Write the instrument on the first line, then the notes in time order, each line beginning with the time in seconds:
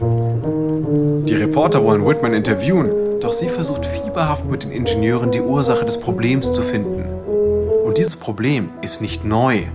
tuba
0.00 A#2
0.42 D#3
0.83 D3
1.22 D#3
1.62 G#3
2.01 A#3
2.45 C#4
2.81 G#3
3.23 A#3
3.43 B3
3.63 C#4
4.42 C#3
4.84 A#3
5.23 B3
5.63 A#3
6.07 F#3
6.42 B3
6.83 F#3
7.26 G#3
7.67 A3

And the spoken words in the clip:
Die Reporter wollen Whitman interviewen, doch sie versucht fieberhaft mit den Ingenieuren die Ursache des Problems zu finden. Und dieses Problem ist nicht neu.